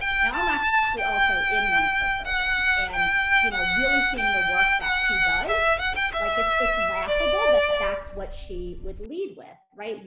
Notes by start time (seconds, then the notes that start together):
0.00 G5
0.33 A5
0.97 G5
2.24 F#5
2.92 G5
3.51 F#5
4.17 G5
4.80 F#5
5.48 E5
5.78 F#5
5.95 G5
6.13 E5
7.07 D5